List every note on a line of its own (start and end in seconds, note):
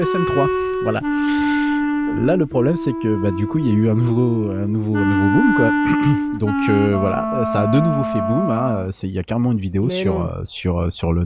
0.00 0.96 F#4
1.00 2.47 D4
2.47 4.91 E4
4.91 6.39 D4
6.43 6.89 C#4
6.89 8.86 A3